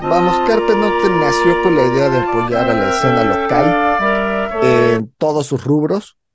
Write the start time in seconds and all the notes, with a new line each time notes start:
0.00 C4 F4 D#5 A5
0.51 A#3 D5 A#5
1.99 F4 C5 A5
2.26 D5
2.49 C4 C5 E5 G5
2.77 A#4
2.99 C#4 A4
3.48 D4 D5 F5
3.98 G3 A#4 E5
4.49 A3 A4 C#5